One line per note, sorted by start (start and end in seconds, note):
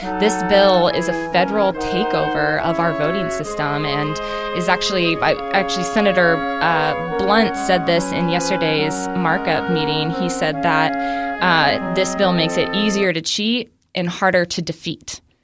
0.00 0.86 F#3
0.00 0.85 D#4
0.00 0.85 A4
0.00 0.86 F#5
0.85 1.72 E3
0.85 1.28 E4
0.85 1.28 G#4
0.85 1.72 G#5
1.29 1.71 C#4
1.29 1.73 A#4
1.72 2.57 D#3
1.72 2.57 D#4
1.72 2.57 C5
1.72 2.57 F#5
2.57 3.43 C#3
2.57 2.99 E4
2.57 3.43 C#5
2.57 3.42 E5
2.99 3.41 F#4
3.41 5.33 G#3
3.41 7.06 G#4
3.41 5.13 C5
3.41 5.35 D#5
5.13 7.92 C#5
5.33 6.19 C#3
5.33 7.04 F5
6.22 6.64 C#4
6.67 7.09 B3
7.04 7.52 A#3
7.04 11.36 C#4
7.04 7.90 F#5
7.54 7.94 G#3
7.94 8.34 F#3
7.94 8.80 B4
7.94 8.75 G#5
8.34 8.76 F3
8.75 9.19 F#3
8.75 10.51 A#4
8.75 10.47 F#5
9.23 9.66 G#3
9.66 10.09 A#3
10.10 10.51 C4
10.50 11.36 C#4
10.50 12.22 G#4
10.50 11.36 F5
11.36 11.79 G#3
11.36 13.07 C4
11.36 13.07 D#5
11.79 12.20 F#3
12.20 13.06 F3
12.20 13.07 A4